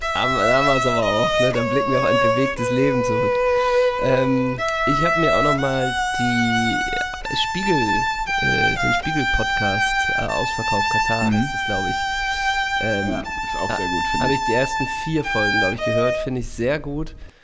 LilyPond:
\new Staff \with { instrumentName = "violin" } { \time 4/4 \tempo 4 = 118 e''2 dis''4 cis''4~ | cis''4 b'2.~ | b'4 e''2 fis''4~ | fis''2~ fis''16 a''4.~ a''16~ |
a''16 g''4 f''8 g''2~ g''16~ | g''16 a''2 g''4.~ g''16~ | g''2 a''2~ | a''2 g''4 dis''4 | }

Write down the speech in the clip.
Haben, haben wir es aber auch, ne? Dann blicken wir auf ein bewegtes Leben zurück. Ähm, ich habe mir auch noch mal die Spiegel, äh, den Spiegel-Podcast äh, Ausverkauf Katar heißt es, glaube ich. Ähm, Ja, ist auch sehr gut, finde Habe ich. ich die ersten vier Folgen, glaube ich, gehört. Finde ich sehr gut.